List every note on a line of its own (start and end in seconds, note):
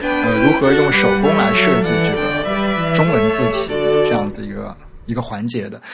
0.00 0.32 B3
0.00 0.30 D4
0.00 0.61 B4
0.00 0.62 G5
0.30 0.62 C#4
0.30 0.61 E4
0.62 0.92 D4
0.62 0.91 F#4
0.62 0.91 A4
0.62 1.23 F#5
0.91 1.53 G3
0.91 1.21 G4
0.91 1.21 B4
1.23 2.43 A4
1.23 1.82 C#5
1.23 1.84 E5
1.53 1.83 F#3
1.82 2.14 E3
1.82 3.04 D5
1.82 2.15 F#5
2.15 2.45 D3
2.15 2.44 G5
2.43 2.76 G3
2.43 3.04 B4
2.43 3.66 E5
2.76 3.06 E3
3.06 3.66 A3
3.06 3.52 A4
3.06 3.67 C#5
3.52 3.68 G4
3.66 4.27 D3
3.66 4.30 F#4
3.66 4.28 A4
3.66 4.30 D5